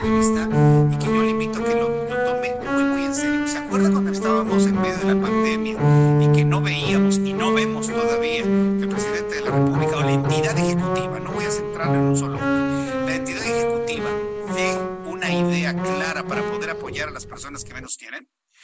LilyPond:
\new Staff \with { instrumentName = "double bass" } { \time 4/4 \tempo 4 = 114 a4 d4 a4 ais4 | b4 cis'4 d'4 g4 | a8 g8 fis8 g8 a4 d4~ | d4 g4 a4 ais4 |
g4 gis4 cis8 dis8 cis8 dis8 | f8 fis4 gis4 cis4 cis'8~ | cis'8 c'4 ais4 gis4 fis8~ | fis4 f4 fis4 gis4 | }